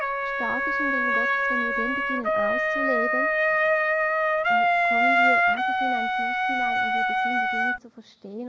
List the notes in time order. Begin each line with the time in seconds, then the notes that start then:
0.00 C#5
2.24 D#5
4.44 F5
5.56 F#5